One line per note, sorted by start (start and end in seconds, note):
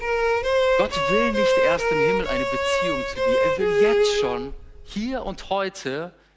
0.00 0.42 A#4
0.42 0.88 C5
0.90 1.33 C#5
1.33 1.77 C5
1.77 2.22 A#4
2.25 3.15 C#5
3.15 3.58 C5
3.58 4.48 G#4